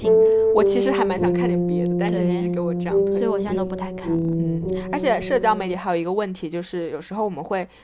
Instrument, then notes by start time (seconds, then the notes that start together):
tuba
0.03 A3
0.57 G3
1.18 F3
2.88 G3
3.48 F#3
4.04 E3
4.63 F#3